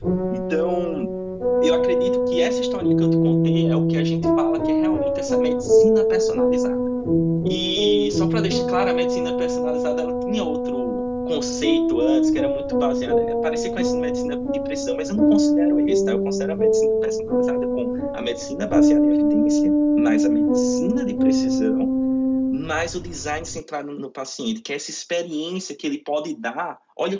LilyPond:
\new Staff \with { instrumentName = "tuba" } { \time 4/4 \tempo 4 = 85 fis2 b2 | e2 e'8 dis'8 cis'8 b8 | a4 b4 e8 fis8 gis8 e8 | b1~ |
b8 e'8 dis'8 cis'8 b8 ais4 b8~ | b8 cis'4 d'4 g4 a8~ | a8 b4 cis'4 d'4.~ | d'4 b4 c'2 | }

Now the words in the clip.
Então, eu acredito que essa historinha que eu te contei é o que a gente fala que é realmente essa medicina personalizada. E só para deixar claro, a medicina personalizada ela tinha outro conceito antes, que era muito baseada, é, parecia com essa medicina de precisão, mas eu não considero esse, tá? Eu considero a medicina personalizada com a medicina baseada em evidência, mais a medicina de precisão, mais o design centrado no paciente, que é essa experiência que ele pode dar, olha